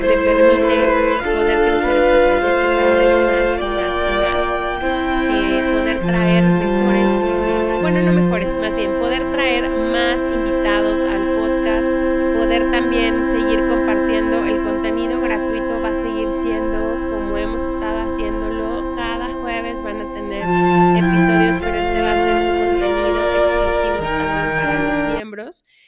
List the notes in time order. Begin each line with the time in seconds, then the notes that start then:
0.00 A3 E4 C5
0.63 B4
1.19 D4 F4 F5
1.25 A4
1.82 B4
2.41 A3 C5
3.57 A#3 D5 G5
4.81 C4 E4 C5
6.00 F3 F4 A5
6.62 G3
7.21 A3
7.79 F3
8.39 C4 E4 G5
20.40 F3 F4 A5
21.00 E4 G5
21.60 A3 F4 F5
22.80 A#3 A#4 D5
23.98 D#3 D#4 G5
24.62 D4